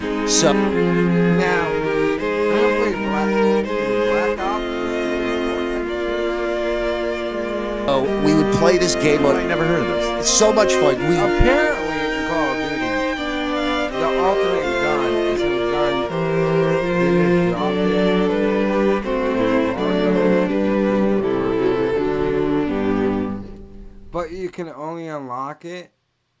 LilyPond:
<<
  \new Staff \with { instrumentName = "violin" } { \time 4/4 \tempo 4 = 82 gis'2 ais'4 c''4 | ais'4 c''4 dis''2 | d''2. dis''4~ | dis''4 d''4 dis''4 f''4 |
g''2~ g''8 f''8 dis''4 | f''8 dis''8 d''4 c''2 | d''4 b'4 c''4 d''8 c''8 | b'4 a'2 g'4 | }
  \new Staff \with { instrumentName = "violin" } { \time 4/4 dis'4 f'8 gis'4 g'8 gis'4 | ais'4 gis'4 f'2~ | f'2. g'4 | f'2 c''4 ais'4~ |
ais'4. c''8 d''4 c''4~ | c''4 ais'2. | a'4. g'8 fis'8 e'8 d'4~ | d'4 e'4 d'2 | }
  \new Staff \with { instrumentName = "viola" } { \time 4/4 c'2 dis'2~ | dis'2 c'2 | ais1 | c'4 ais4. fis'8 f'4 |
dis'2 d'4 g'4 | f'2 g'4 f'4 | d'2 c'4 a4 | g4. fis16 e16 fis4 b4 | }
  \new Staff \with { instrumentName = "cello" } { \time 4/4 gis8 g8 f4 dis4 gis4 | g4 gis4 a2 | ais2 gis4 g4 | a4 ais4 c'4 d'4 |
dis'2 b4 c'8 ais8 | a4 ais4 e4 f4 | fis4 g4 a4 fis4 | g4 c4 d4 g,4 | }
>>